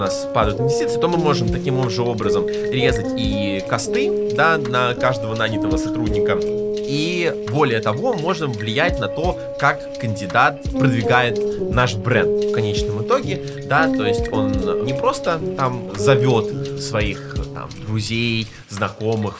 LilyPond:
\new Staff \with { instrumentName = "tuba" } { \time 4/4 \tempo 4 = 109 cis'4 ais4 f4 fis4 | gis4 ais8 c'8 cis'4 gis4~ | gis4 cis'4 dis'4 gis4~ | gis1 |
cis'2.~ cis'8 c'8 | ais8 gis8 fis4 gis2 | cis4 c'8 ais8 c'8 gis8 cis'4 | fis4 gis4 cis2 | }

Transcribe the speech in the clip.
нас падают инвестиции, то мы можем таким же образом резать и косты, да, на каждого нанятого сотрудника. И более того, можем влиять на то, как кандидат продвигает наш бренд в конечном итоге, да, то есть он не просто там зовет своих там друзей, знакомых